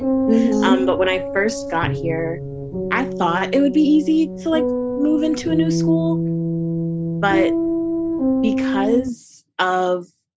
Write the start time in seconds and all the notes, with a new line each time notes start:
0.00 C4
0.91 C#4
1.82 C#3
2.71 F#3
4.52 B3
5.45 E3
7.29 E4
8.18 C4